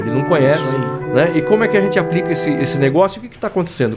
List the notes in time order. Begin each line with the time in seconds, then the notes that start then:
0.00 D3 D4 F#4 A4
0.53 C4
1.00 D#3 B3 B4
1.97 E3 E4 G4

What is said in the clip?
Ele não conhece. Né? E como é que a gente aplica esse, esse negócio? O que está acontecendo?